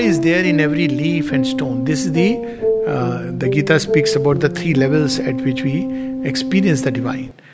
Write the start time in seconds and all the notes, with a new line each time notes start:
0.00 E4
0.43 D4
1.29 C4
2.15 A#3
2.60 A3
2.99 F3
3.41 G3
3.86 A3
4.31 F3
4.71 C4